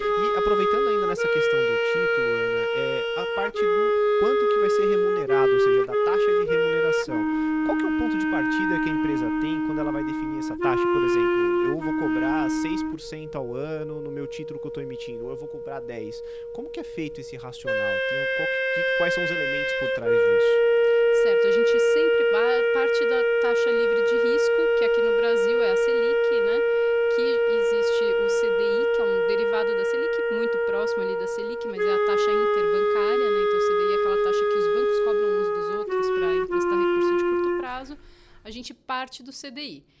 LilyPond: \new Staff \with { instrumentName = "clarinet" } { \time 4/4 \tempo 4 = 51 gis'4 ais'2 gis'4~ | gis'8 g'8 gis'8 ais'8 dis'2~ | dis'4 f'4 dis'4 ais'4~ | ais'2. c''4~ |
c''4 ais'2.~ | ais'1~ | ais'2. gis'4~ | gis'2~ gis'8 fis'8 f'4 | }